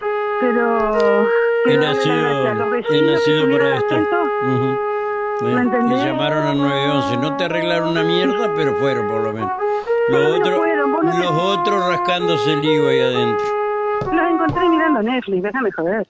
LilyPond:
\new Staff \with { instrumentName = "trombone" } { \time 4/4 \tempo 4 = 128 gis'2 ais'2 | gis'2 ais'2 | gis'1 | fis'4 dis'4 cis'2 |
dis'4 gis'2. | fis'8 gis'8 ais'4 gis'4. fis'8 | f'2 gis'4 ais'4 | gis'2 fis'4 f'4 | }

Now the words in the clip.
pero He quiero darle la gracia a los nacido, vecinos que nacido estuvieron para esto. atentos. Ujú. ¿Me Eh, entendés? Y llamaron al 911. No te arreglaron una mierda, pero fueron por lo menos. Los, lo menos otros, fueron, vos no te- los otros rascándose el higo ahí adentro. Los encontré mirando Netflix, déjame joder.